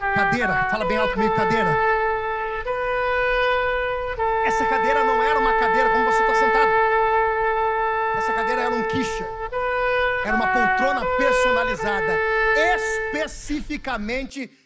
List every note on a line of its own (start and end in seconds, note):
0.00 0.38 G4
0.39 0.77 F#4
0.80 1.16 B4
1.16 2.65 A4
2.65 4.17 B4
4.17 9.49 A4
9.51 10.27 B4
10.27 11.01 F#4
11.01 11.77 B4
11.78 13.30 A4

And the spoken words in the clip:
Cadeira, fala bem alto comigo, cadeira. Essa cadeira não era uma cadeira como você está sentado. Essa cadeira era um quicha. Era uma poltrona personalizada, especificamente